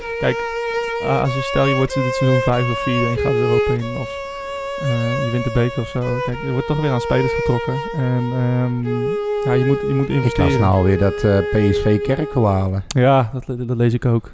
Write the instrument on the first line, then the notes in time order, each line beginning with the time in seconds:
violin
0.00 A#4
1.24 C#5
1.88 C5
2.53 C#5
3.15 G#4
3.80 C#5
6.01 B4
6.32 A#4
8.82 G#4
10.09 A#4
10.75 G#4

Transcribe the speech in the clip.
kijk, als je stel je wordt dit seizoen vijf of vierde en je gaat weer op in of eh, je wint de beker of zo. Kijk, er wordt toch weer aan spelers getrokken. En ehm, ja, je moet, je moet Ik las nou alweer dat eh, PSV Kerk wil halen. Ja, dat, dat lees ik ook.